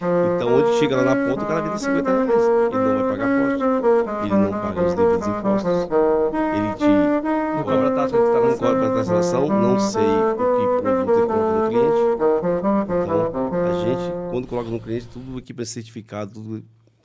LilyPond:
\new Staff \with { instrumentName = "bassoon" } { \time 4/4 \tempo 4 = 133 f4 ais4 cis'4 gis4 | cis'8 c'8 ais4 c'4 cis'4 | c'8 ais8 gis8 g8 gis8 f8 ais8 gis8 | g8 f8 dis4 dis'4 d'4 |
dis'4 c'4 ais4 c'4 | f4 g4 a4 b4 | c'8 ais8 a4 ais4 dis8 f8 | g8 f8 e8 c8 f2 | }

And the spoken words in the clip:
Então, onde chega lá na ponta, o cara vende a 50 reais. Ele não vai pagar poste, ele não paga os devidos impostos, ele te Não coloca- cobra taxa de instalação. não cobra para a instalação, não sei o que produto ele coloca no cliente. Então, a gente, quando coloca no cliente, tudo equipe é certificado, tudo